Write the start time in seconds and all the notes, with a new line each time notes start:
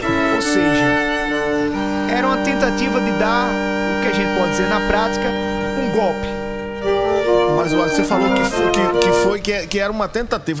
0.00 C#4 E4 A4 E5
0.41 D4 F#5
1.29 D3
1.71 G3 A#4 G5
6.81 G4 D5
7.01 A3
7.23 A#3 F4
7.64 D#3 D#4 G5
7.89 D4
8.08 F3 C4 A4 F5
8.27 G3 A#4
8.50 A3 F4 C5 D#5
8.73 F3 A4
8.91 A#3 A#4 D5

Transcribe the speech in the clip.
Ou seja, era uma tentativa de dar, o que a gente pode dizer na prática, um golpe. Mas o você falou que foi, que, que, foi que, é- que era uma tentativa,